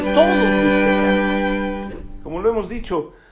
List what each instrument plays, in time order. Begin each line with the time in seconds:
0.00 cello G3, viola D4, violin B4 G5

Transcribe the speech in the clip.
todos mis pecados. Como lo hemos dicho,